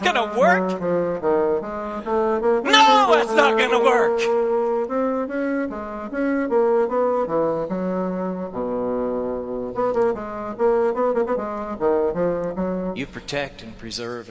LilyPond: \new Staff \with { instrumentName = "bassoon" } { \time 4/4 \tempo 4 = 148 gis4 fis4 f4 dis4 | gis4 a4 ais8 cis'8 c'8 ais8 | a4 ais2. | c'4 cis'4 gis4 cis'4 |
ais4 b4 e4 fis4~ | fis4 b,2. | b8 ais8 gis4 ais4 b8 ais16 b16 | gis4 dis4 f4 fis4 | }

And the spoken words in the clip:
gonna work? No, that's not gonna work. You protect and preserve